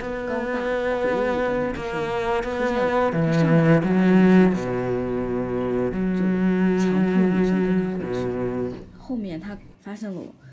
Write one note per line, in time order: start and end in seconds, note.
0.00 1.74 B3
1.75 2.43 A#3
2.43 3.12 B3
3.12 3.82 E3
3.83 4.53 F#3
4.53 5.92 B2
5.92 8.01 F#3
8.02 8.72 B2